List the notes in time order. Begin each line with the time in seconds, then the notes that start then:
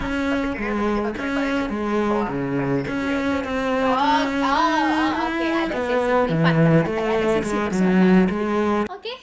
0.00 C#4
0.57 G#3
1.17 C#4
1.69 G#3
2.27 C#3
2.87 C#4
3.44 C4
3.99 C#4
4.56 D#4
5.14 E4
5.72 B3
6.29 E3
6.85 A3
7.43 G#3
7.71 F#3
8.29 G#3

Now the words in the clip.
Tapi kayaknya nanti kita ceritain setelah sesi ini aja gitu ya. Oh, oh, oh oke. Ada sesi privat ternyata ya. Ada sesi personal nanti. Oke,